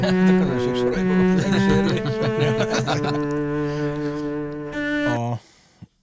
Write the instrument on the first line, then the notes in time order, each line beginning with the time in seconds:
cello
0.00 F#3
0.46 B2
0.94 F#3
1.42 G3
1.91 A3
2.84 D3
4.72 D4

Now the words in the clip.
Hát a közönség soraiban volt legsérülés. A,